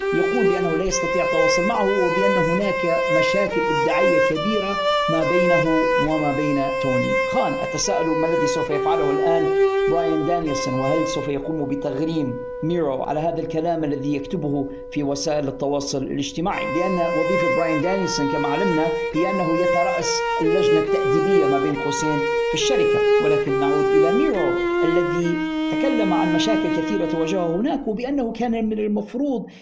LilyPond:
\new Staff \with { instrumentName = "violin" } { \time 4/4 \tempo 4 = 69 g'4 c''4 b'4 c''4 | ais'8 c''8 d''4 c''8 b'8 c''4~ | c''4 b'4 g'2 | c''4 b'2.~ |
b'2. c''4~ | c''8 ais'4. c''4 ais'8 gis'8 | g'4 ais'4 gis'4 g'4 | f'4 dis'2. | }